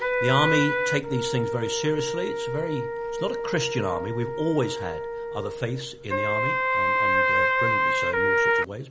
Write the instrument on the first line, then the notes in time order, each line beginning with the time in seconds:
trumpet
0.00 B4
1.02 A#4
6.10 C5
8.13 A#4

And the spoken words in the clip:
the army take these things very seriously. It's a very, it's not a Christian army. We've always had other faiths in the army, and, and uh, brilliantly so in all sorts of ways.